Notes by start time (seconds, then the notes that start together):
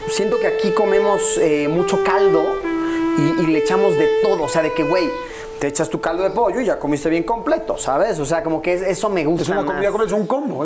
0.00 A4
1.76 G4
2.63 E4
3.51 A4
4.42 B4
5.29 A4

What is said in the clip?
Siento que aquí comemos eh, mucho caldo y, y le echamos de todo. O sea, de que, güey, te echas tu caldo de pollo y ya comiste bien completo, ¿sabes? O sea, como que es- eso me gusta. Es una más. comida, es un combo.